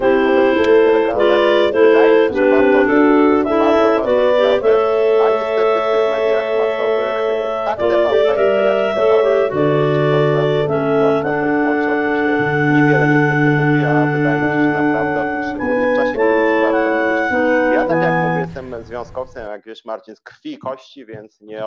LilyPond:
<<
  \new Staff \with { instrumentName = "clarinet" } { \time 4/4 \tempo 4 = 104 c''2 d''4 c''4 | b'4 a'4 e''4 d''4 | e''1~ | e''4. d''4 e''4.~ |
e''8 d''2 e''4 fis''8~ | fis''1~ | fis''2. gis''4 | a''4 fis''2 gis''4 | }
  \new Staff \with { instrumentName = "horn" } { \time 4/4 g'4 a'4 b'4 a'4 | g'4 fis'4 a'4 b'4 | cis''1~ | cis''4. d''2 cis''8~ |
cis''8 a'2.~ a'8~ | a'1~ | a'2. b'4 | cis''2 b'2 | }
  \new Staff \with { instrumentName = "clarinet" } { \time 4/4 e'2 f'4 e'4 | d'2 e'4 fis'8 g'8 | a'1~ | a'4. f'8 g'16 a'16 ais'4 a'8 |
g'8 fis'2 cis'4 d'8~ | d'1~ | d'1 | e'2 dis'4 b4 | }
  \new Staff \with { instrumentName = "tuba" } { \time 4/4 c'4 a4 gis4 a4 | b8 c'8 d'4. cis'8 b4 | a1~ | a4. ais8 a8 g4 a8~ |
a8 d2 a4 d'8~ | d'4. d2~ d8~ | d4 d'4 cis'4 b4 | a2 b4 e4 | }
>>